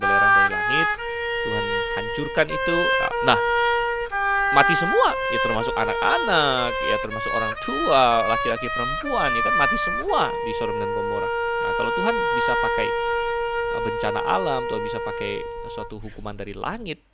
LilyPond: \new Staff \with { instrumentName = "oboe" } { \time 4/4 \tempo 4 = 121 g'4 gis'4 ais'2~ | ais'4 c''4~ c''16 ais'4.~ ais'16~ | ais'16 g'2 c''4 ais'8.~ | ais'4~ ais'16 c''4 cis''4 dis''8.~ |
dis''16 cis''4 dis''4 d''4.~ d''16~ | d''16 ais'2.~ ais'8.~ | ais'1~ | ais'1 | }